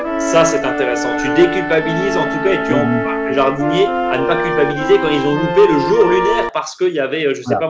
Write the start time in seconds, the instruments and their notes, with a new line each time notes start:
0.00 bassoon C#4, clarinet E4, oboe A4, flute E5
0.61 bassoon D4, clarinet D4, flute F#5
1.23 bassoon D3
1.80 bassoon A3, clarinet C#4, flute E5
3.56 bassoon D4, clarinet F4, flute F5
3.85 bassoon C4
4.14 bassoon A#3, oboe D5, flute G5
4.75 bassoon C4, clarinet E4, oboe C5
5.31 bassoon F3, clarinet F4, flute A5
5.91 bassoon A#3, oboe D5, flute A#5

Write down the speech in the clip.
Ça, c'est intéressant. Tu déculpabilises en tout cas et tu encourages les jardiniers à ne pas culpabiliser quand ils ont loupé le jour lunaire parce qu'il y avait, euh, je ne sais pas,